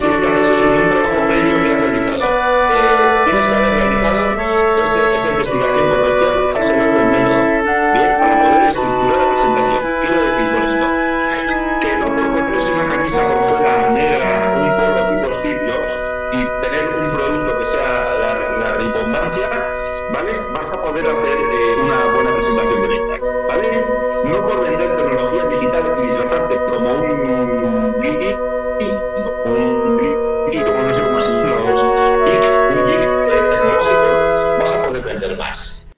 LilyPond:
<<
  \new Staff \with { instrumentName = "flute" } { \time 4/4 \tempo 4 = 55 d''4 e''4 fis''4 e''4~ | e''4 d''4 e''4 fis''8 g''8 | a''4 gis''2. | fis''4 e''4 dis''2~ |
dis''2.~ dis''16 cis''8.~ | cis''4~ cis''16 dis''2~ dis''8.~ | dis''1 | e''4 fis''8 e''8 dis''4 e''4 | }
  \new Staff \with { instrumentName = "oboe" } { \time 4/4 a'2 d''2 | cis''4 b'4 a'2 | b'2. cis''4~ | cis''4 ais'4 b'2~ |
b'2.~ b'16 cis''8.~ | cis''4~ cis''16 b'2~ b'8.~ | b'1~ | b'4 cis''4. b'4. | }
  \new Staff \with { instrumentName = "clarinet" } { \time 4/4 fis'4 e'4 b'2 | a'4 fis'4 e'4 d'8 e'8 | fis'4 e'2. | fis'1~ |
fis'1~ | fis'1~ | fis'1 | gis'4 fis'4. gis'16 a'16 gis'4 | }
  \new Staff \with { instrumentName = "bassoon" } { \time 4/4 d'4 cis'4 b8 a8 g4 | a4 b4 cis'4 d'4 | dis'4 e'4. dis'8 cis'8 b8 | ais4 fis4 b2~ |
b2.~ b16 ais8.~ | ais4~ ais16 b2~ b8.~ | b2. ais4 | gis4 ais4 b4 e4 | }
>>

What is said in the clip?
tienen que hacerse sobre un trabajo previo que has realizado. Eh, tienes que haber realizado esa investigación comercial, fase 2 del método, ¿bien? Para poder estructurar la presentación. Quiero decir con esto que no por ponerse una camisa por fuera negra, un polo tipo Steve Jobs, y tener un producto que sea la, la ¿vale? Vas a poder hacer eh, una buena presentación de ventas, ¿vale? No por vender tecnología digital y disfrazarte como un un geek, como no sé cómo se llaman los geek, un geek eh, tecnológico, vas a poder vender más.